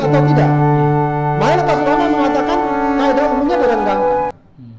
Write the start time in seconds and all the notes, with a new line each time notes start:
0.00 D3 D4 A4 F#5
1.76 D4
2.60 C#4
3.46 B3 B4 G#5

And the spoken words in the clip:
atau tidak? Iya. Mayoritas ulama mengatakan kaidah umumnya direnggangkan.